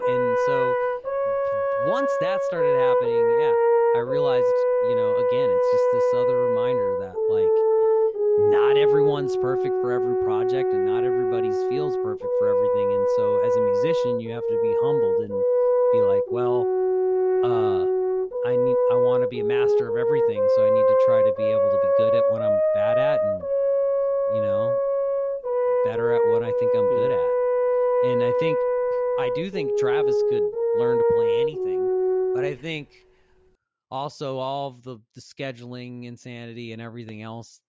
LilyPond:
\new Staff \with { instrumentName = "horn" } { \time 4/4 \tempo 4 = 59 b'4 cis''4. b'8 ais'4 | b'2. a'4 | gis'4 fis'2. | b'2 ais'4 b'4 |
fis'2 b'4 gis'8 ais'8 | c''4 cis''4 dis''4 cis''4~ | cis''4 b'8 ais'8 b'2~ | b'4 gis'4 ais'4 fis'4 | }